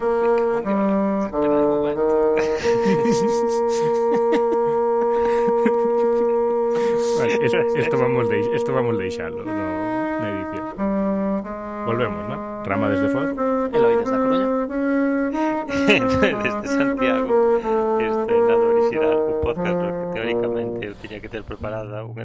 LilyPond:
\new Staff \with { instrumentName = "bassoon" } { \time 4/4 \tempo 4 = 92 ais4 g4 d4 dis4 | ais1~ | ais1~ | ais2~ ais8 dis'4.~ |
dis'8 g4 gis2 cis'8~ | cis'8 c'8 ais8 c'4 cis'4 dis'8 | cis'8 c'8 gis8 cis'8 c'8 ais8 a4 | ais4 dis4 f4 ais,4 | }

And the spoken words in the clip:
Me cago en diola. Espera un momento. vale, es, esto vamos de, isto vamos deixalo no, na edición. Volvemos, ¿no? Rama desde Foz. Eloi desde a Coruña. desde Santiago isto é nada original un podcast no que teóricamente eu tiña que ter preparada unha